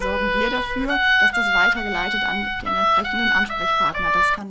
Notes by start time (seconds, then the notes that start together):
0.00 B4
0.89 F#5
1.32 F5
1.75 F#5
2.65 E5
3.03 F#5
3.48 E5
3.93 D5